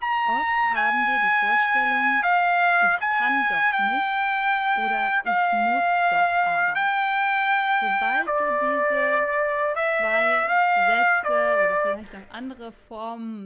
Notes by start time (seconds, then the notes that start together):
0.00 A#5
0.75 G#5
2.23 F5
3.00 G#5
3.72 G5
5.25 F5
6.75 G5
8.26 D5
9.75 E5
10.48 F5
11.24 D5